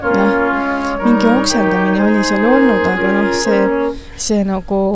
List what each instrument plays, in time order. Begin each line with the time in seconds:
0.00 bassoon A#3, clarinet C#4, oboe F4, flute C#5
0.51 bassoon G#3
0.98 bassoon G3, clarinet D#4, oboe A#4
1.47 bassoon D#3, oboe G4
1.97 bassoon G#3, oboe G#4, flute C5
2.46 bassoon A#3
2.93 bassoon C#4, clarinet F4, flute A#4
3.44 bassoon A#3, clarinet C#4, flute C5
3.68 flute C#5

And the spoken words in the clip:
jah, mingi oksendamine oli seal olnud, aga noh, see, see nagu